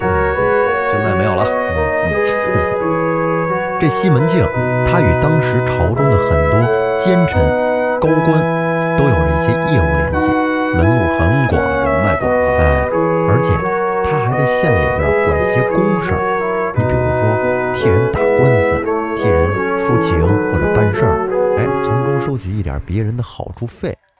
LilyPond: <<
  \new Staff \with { instrumentName = "trumpet" } { \time 4/4 \tempo 4 = 86 cis''2 dis''2 | cis''2 b'2~ | b'8 e''4 fis''2 gis''8~ | gis''2~ gis''8 fis''4 gis''8~ |
gis''8 fis''8 e''8 dis''4 cis''4.~ | cis''8 dis''4 e''8 dis''8 cis''4. | b'2 e''4 cis''4~ | cis''4 b'4 a'8 gis'4. | }
  \new Staff \with { instrumentName = "horn" } { \time 4/4 ais'8 b'8 cis''2 b'4~ | b'4. ais'4 fis'4.~ | fis'8 b'4 cis''4 b'4.~ | b'1~ |
b'8 cis''4 b'2 ais'8~ | ais'8 b'2~ b'8 ais'4 | fis'2 e'2 | a'4. gis'8 fis'4. f'8 | }
  \new Staff \with { instrumentName = "trombone" } { \time 4/4 fis'2~ fis'8 dis'8 gis'4~ | gis'4 fis'4 e'8 dis'4.~ | dis'8 e'2 dis'4 e'8~ | e'2~ e'8 fis'4 e'8~ |
e'8 cis'4 fis'4 gis'4 fis'8~ | fis'4. gis'4. fis'8 e'8 | dis'4. cis'8 b4 a8 b8 | cis'4 fis8 gis8 a8 b8 cis'4 | }
  \new Staff \with { instrumentName = "tuba" } { \time 4/4 fis8 gis8 ais8 fis8 b8 ais8 gis8 fis8 | e4 fis4. b,4.~ | b,8 gis4 a4 b4 e8~ | e2~ e8 dis'4 e'8~ |
e'8 ais4 b4 e4 fis8~ | fis8 b8 ais8 gis8 fis8 e8 fis4 | b,4 b8 a8 gis4 a8 gis8 | fis8 e8 dis8 f8 fis4 cis4 | }
>>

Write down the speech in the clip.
嗯嗯，现在没有了。嗯嗯，这西门庆他与当时朝中的很多奸臣、高官都有着一些业务联系，门路很广啊，。人脉广哈。哎，而且他还在县里边管些公事儿，你比如说替人打官司、替人说情或者办事儿，哎，从中收取一点别人的好处费。